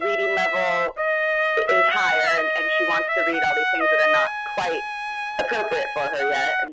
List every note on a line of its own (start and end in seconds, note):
0.00 0.92 E5
0.96 1.67 D#5
1.67 1.91 E5
1.91 2.26 F#5
2.26 2.37 E5
2.37 3.08 D#5
3.08 3.32 E5
3.32 3.80 F#5
3.80 4.26 D#5
4.26 6.16 G#5
6.18 6.66 F#5